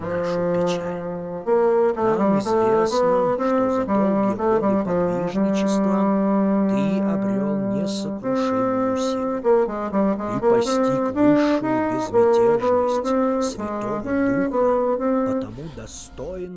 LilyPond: \new Staff \with { instrumentName = "bassoon" } { \time 4/4 \tempo 4 = 124 f2. ais4 | a8 g8 a4 b4 c'4 | g4 a8 g8 f4 g4~ | g1~ |
g4 c'2~ c'8 ais8 | gis8 g8 gis8 ais8 c'4 d'4 | dis'4 ais4 b4 c'4 | gis4 cis'4 b4 c'4 | }